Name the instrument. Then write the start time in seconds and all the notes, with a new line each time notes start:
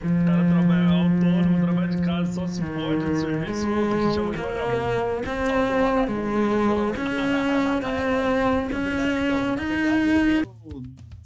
cello
0.03 F3
2.60 D#3
3.46 G#3
4.36 A#3
5.26 C4
6.07 G#3
6.96 C#4
7.82 C4
8.72 C#4
9.58 D#4